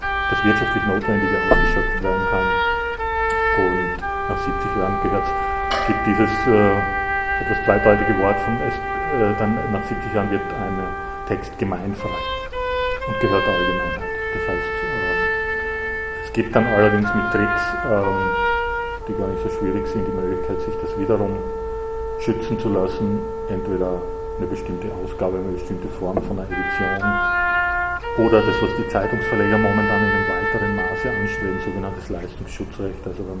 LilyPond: \new Staff \with { instrumentName = "oboe" } { \time 4/4 \tempo 4 = 60 g'4 a'4 ais'4 a'4 | g'1~ | g'1 | c''8 b'8 c''4 a'2~ |
a'8 g'8 f'4 ais'4 a'4~ | a'1~ | a'2~ a'8 g'8 f'4 | ais'4 a'2. | }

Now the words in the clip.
das wirtschaftlich Notwendige ausgeschöpft werden kann. Und nach 70 Jahren gehört es, gibt dieses äh, etwas zweideutige Wort von äh, dann nach 70 Jahren wird ein Text gemeinfrei und gehört der Allgemeinheit. Das heißt, äh, es gibt dann allerdings mit Tricks, ähm, die gar nicht so schwierig sind, die Möglichkeit, sich das wiederum schützen zu lassen, entweder eine bestimmte Ausgabe, eine bestimmte Form von einer Edition, oder das, was die Zeitungsverleger momentan in einem weiteren Maße anstreben, sogenanntes Leistungsschutzrecht, also wenn